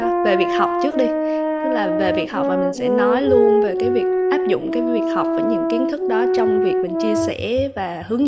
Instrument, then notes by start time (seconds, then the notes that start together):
horn
0.00 F4
0.91 D#4
2.29 C#4
2.76 B3
3.21 G#4
3.66 F#4
4.59 E4
5.97 F#4
6.86 E4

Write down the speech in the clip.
uh, về việc học trước đi tức là về việc học và mình sẽ nói luôn về cái việc áp dụng cái việc học với những kiến thức đó trong việc mình chia sẻ và hướng